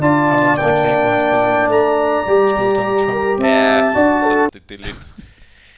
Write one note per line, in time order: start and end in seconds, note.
0.00 0.56 D4
0.00 0.57 F4
0.00 3.09 D5
0.00 0.57 A5
0.57 1.68 A#3
0.57 2.26 D4
0.57 1.69 G5
1.68 2.24 A3
1.68 3.39 A#5
2.26 3.37 G3
2.26 3.94 G4
3.11 3.39 A#4
3.37 3.93 C4
3.37 3.96 E5
3.37 4.49 A5
3.94 4.49 D4
3.94 4.49 F#4
3.94 4.22 D5
4.22 4.49 A4